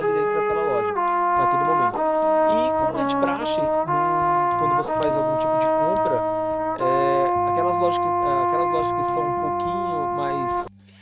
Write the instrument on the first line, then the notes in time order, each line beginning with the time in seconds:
trombone
0.00 G#4
0.95 F4
1.96 D#4
2.93 C#4
3.40 D#4
3.87 F4
4.87 D#4
6.79 F4